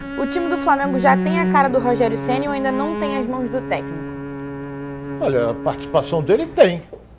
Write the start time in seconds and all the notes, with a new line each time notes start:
0.00 C#4
0.82 F#3
1.67 C#3
2.46 G#3
3.27 C#3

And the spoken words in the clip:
O time do Flamengo já tem a cara do Rogério Senna ou ainda não tem as mãos do técnico? Olha, a participação dele tem.